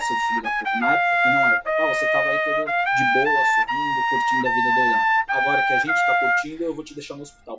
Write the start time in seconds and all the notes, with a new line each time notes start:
0.00 A#5
0.43 G#5
0.65 G5
0.81 F5
1.65 D#5
2.66 F5
2.86 G5
3.25 A5
3.67 A#5
4.44 A5
5.27 G5
5.86 F5